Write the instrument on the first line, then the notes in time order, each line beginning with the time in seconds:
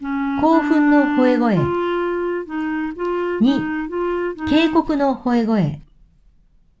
clarinet
0.00 C#4
0.48 D4
1.52 F4
2.45 D#4
2.95 F4
3.43 D#4
3.88 F4
4.34 D#4